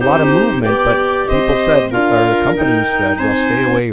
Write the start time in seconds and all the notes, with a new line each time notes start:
0.00 C4 D#4 G4 C5
0.62 B3 G4 D5 G5
1.26 C4 C5 D#5
1.90 D4 F4 A#4 F5
2.54 D#4 G5
3.18 C4 C5 G#5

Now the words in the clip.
lot of movement, but people said, or the companies said, well, stay away